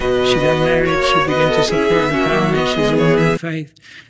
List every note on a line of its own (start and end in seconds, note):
0.00 0.41 B2
0.00 1.69 F#4
0.00 0.84 B4
0.00 0.85 D#5
0.41 0.83 B3
0.85 1.26 A#3
0.85 1.27 C#5
0.85 1.28 C#5
1.26 1.68 B3
1.26 1.49 B4
1.26 1.69 D#5
1.49 1.67 A4
1.67 1.90 C#4
1.67 1.90 E4
1.67 2.09 G#4
1.67 2.54 E5
1.90 2.13 B3
1.90 2.11 D#4
2.11 2.32 A#3
2.11 2.29 C#4
2.11 2.75 F#4
2.29 2.53 F#3
2.29 2.51 A#3
2.54 3.37 B3
2.54 2.76 B3
2.54 2.96 D#5
2.75 2.96 G#3
2.75 3.37 G#4
2.96 3.37 E3
2.96 3.17 C#5
3.17 3.37 E5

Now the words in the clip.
She got married, she began to support her family. She's a woman of faith.